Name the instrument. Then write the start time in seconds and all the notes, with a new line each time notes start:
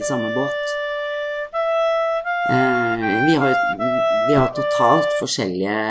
clarinet
0.00 D5
1.52 E5
2.23 F5
2.99 G5
3.38 F5
3.77 E5
4.53 D5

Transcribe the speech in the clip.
i samme båt. Eh, vi, har, vi har totalt forskjellige